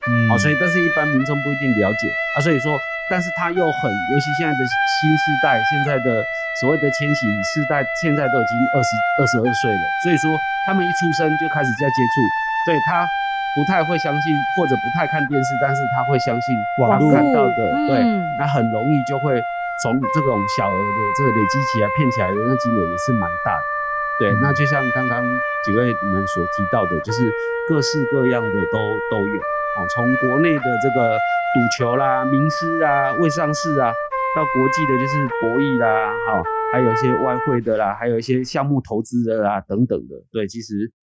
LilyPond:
\new Staff \with { instrumentName = "trumpet" } { \time 4/4 \tempo 4 = 51 d''4 e''2 fis''4 | g''4 e''2 f''4 | g''2 a''4 g''4~ | g''4 f''2.~ |
f''4 c''2 d''4~ | d''2. ais'4~ | ais'4 d''4 f''4 d''4~ | d''4 c''4 ais'4 a'4 | }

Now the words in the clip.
嗯，好、所以但是一般民众不一定了解啊，所以说，但是他又很，尤其现在的新世代，现在的所谓的千禧世代，现在都已经二十二十二岁了，所以说他们一出生就开始在接触，所以他不太会相信或者不太看电视，但是他会相信网络他看到的，嗯对，那很容易就会从这种小额的这个累积起来骗起来的那金额也是蛮大的。对，嗯那就像刚刚几位你们所提到的，就是各式各样的都都有哦，从国内的这个赌球啦、名师啊、未上市啊，到国际的就是博弈啦，哈、还有一些外汇的啦，还有一些项目投资的啦等等的，对，其实